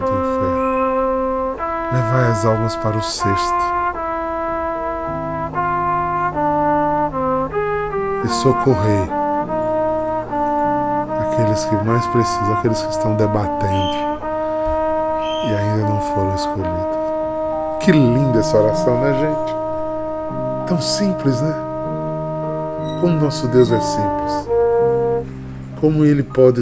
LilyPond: \new Staff \with { instrumentName = "trombone" } { \time 4/4 \tempo 4 = 76 c'2 e'2 | f'4 e'2 f'4 | d'4 c'8 gis'8 g'8 f'8 dis'8 d'8 | dis'4 d'4 dis'4 f'4 |
dis'4 d'4 dis'2 | d'4 dis'2.~ | dis'1~ | dis'2 d'4 ais4 | }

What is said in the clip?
do inferno. Levai as almas para o cesto. E socorrei aqueles que mais precisam, aqueles que estão debatendo e ainda não foram escolhidos. Que linda essa oração, né, gente? Tão simples, né? Como nosso Deus é simples. Como Ele pode